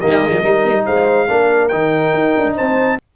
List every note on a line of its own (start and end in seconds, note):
0.00 0.29 D#3
0.00 0.44 A#3
0.00 0.21 G4
0.00 0.85 D#5
0.22 0.39 G#4
0.29 0.40 F3
0.39 0.85 G3
0.39 1.27 D#4
0.39 0.82 A#4
0.85 1.29 G#3
0.85 1.27 C5
0.85 1.68 F5
1.27 1.73 A#3
1.27 1.70 D4
1.27 2.55 A#4
1.68 2.13 D#3
1.68 2.99 D#4
1.68 2.53 G5
2.13 2.34 D#4
2.37 2.58 D4
2.55 2.99 C4
2.55 2.97 C5
2.55 2.99 A5